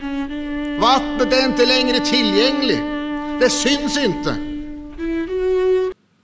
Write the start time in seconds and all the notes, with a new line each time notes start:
0.00 C#4
0.28 D4
4.98 E4
5.27 F#4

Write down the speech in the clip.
Vattnet är inte längre tillgängligt. Det syns inte.